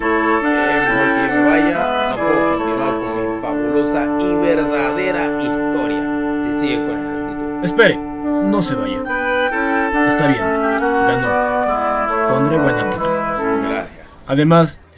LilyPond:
<<
  \new Staff \with { instrumentName = "flute" } { \time 4/4 \tempo 4 = 139 cis''4 fis''4 g''4 fis''4 | e''4 d''4 cis''2 | fis''1~ | fis''1~ |
fis''1~ | fis''4 g''2 fis''4 | e''4 fis''4 d''2 | cis''4 b'2 a'4 | }
  \new Staff \with { instrumentName = "oboe" } { \time 4/4 a'1 | b'4 gis'4 a'2~ | a'1~ | a'1~ |
a'1~ | a'4 b'4 a'2~ | a'8 g'8 fis'2 e'4~ | e'4 fis'4 e'2 | }
  \new Staff \with { instrumentName = "clarinet" } { \time 4/4 e'4 d'4 e'4 d'4 | b4 e'2. | d'1~ | d'1~ |
d'1~ | d'2 e'4 d'4 | cis'2 b2 | a4. gis16 fis16 gis4 cis'4 | }
  \new Staff \with { instrumentName = "bassoon" } { \time 4/4 a4 d'4 cis'4 d'4 | gis4 e4 a4 a,4 | d1~ | d1~ |
d2. d'4 | c'4 b4 cis'4 d'4 | a4 ais4 b4 gis4 | a4 d4 e4 a,4 | }
>>